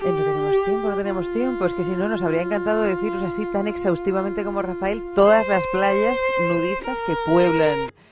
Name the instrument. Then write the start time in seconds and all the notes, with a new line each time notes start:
violin
0.00 G4
1.02 F4
5.23 C5
6.83 A#4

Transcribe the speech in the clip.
Eh, no tenemos tiempo, no tenemos tiempo. Es que si no, nos habría encantado deciros así tan exhaustivamente como Rafael todas las playas nudistas que pueblan